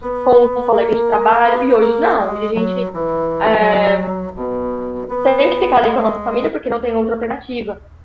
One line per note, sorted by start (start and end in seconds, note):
0.01 0.72 B3
0.72 1.43 A#3
1.43 1.79 B3
1.80 2.16 A#3
2.17 2.53 G#3
2.54 2.90 F#3
2.93 3.58 E3
3.58 4.31 F#3
4.35 5.07 B2
5.08 5.80 B3
5.81 6.51 G#3